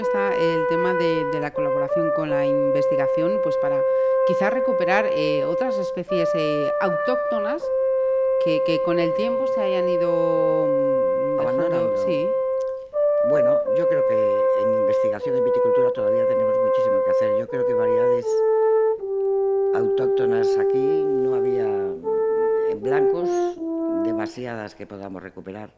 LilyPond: \new Staff \with { instrumentName = "horn" } { \time 4/4 \tempo 4 = 79 b'2 c''8 d''8 c''4~ | c''1 | d''2 c''2~ | c''1~ |
c''4 d''4 c''2 | b'4 c''2 b'4 | a'4 g'2.~ | g'4 a'4 g'8 f'8 e'4 | }